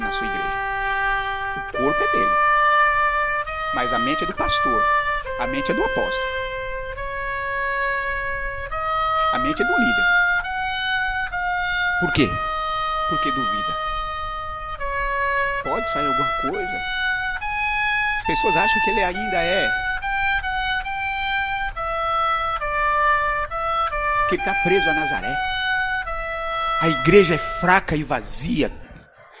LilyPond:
\new Staff \with { instrumentName = "oboe" } { \time 4/4 \tempo 4 = 69 g'2 d''2 | dis''4 d''4 c''2 | cis''2 dis''4 f''4 | fis''4 f''4 dis''2~ |
dis''4 cis''4 e''4 fis''4 | gis''4 a''4 fis''4 g''8 fis''8 | g''4 e''4 d''4 e''8 d''8 | g''4 fis''4 e''2 | }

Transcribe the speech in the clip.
na sua igreja. O corpo é dele. Mas a mente é do pastor. A mente é do apóstolo. A mente é do líder. Por quê? Porque duvida. Pode sair alguma coisa. As pessoas acham que ele ainda é. Que ele está preso a Nazaré. A igreja é fraca e vazia.